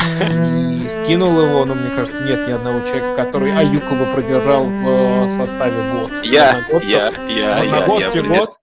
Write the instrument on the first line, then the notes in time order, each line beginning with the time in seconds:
cello
0.00 E3
0.83 A3
1.28 B3
1.67 C#4
2.11 D4
2.52 B3
3.33 G3
3.80 C4
4.21 A3
4.62 G3
5.45 C4
6.08 D4
6.25 D#4
6.49 F4
6.70 G4
7.15 C4
7.98 A#3
8.17 G#3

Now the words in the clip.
И скинул его, но мне кажется, нет ни одного человека, который Аюка бы продержал в составе год. Я, я, я, я, я, год?